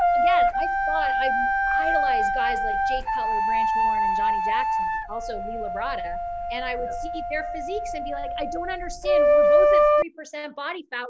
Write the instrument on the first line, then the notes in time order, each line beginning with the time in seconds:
flute
0.00 F5
0.51 G5
3.05 A5
5.04 F5
9.03 D5